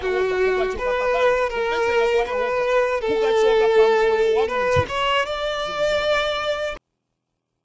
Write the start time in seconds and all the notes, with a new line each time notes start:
0.01 F#4
0.78 B4
1.49 A#4
2.25 B4
3.00 A4
4.48 B4
4.88 C#5
5.25 D5